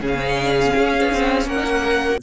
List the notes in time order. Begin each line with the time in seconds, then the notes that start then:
0.00 C#3 C#4 G#4
0.07 F5
0.75 C#4
1.12 C4
1.45 A#3 A#4 F#5